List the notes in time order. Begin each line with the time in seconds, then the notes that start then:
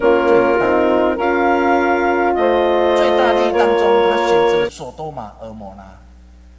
0.00 A#3 C#4 F4 A#4
0.60 C4 D#4
1.15 C#4 F4 A#4 F5
2.34 A3 C5 D#5
3.51 A#3 A#4 C#5